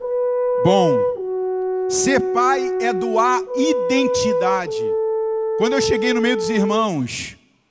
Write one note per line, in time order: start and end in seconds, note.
0.00 1.15 B4
1.15 3.46 F#4
3.47 4.62 B4
4.64 6.91 A4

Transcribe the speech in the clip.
Bom, ser pai é doar identidade. Quando eu cheguei no meio dos irmãos